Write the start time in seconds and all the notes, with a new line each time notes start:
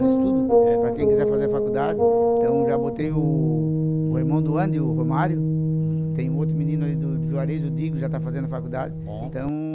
0.00 C4
0.49 A#3
0.99 G#3
1.98 A#3
2.98 D#3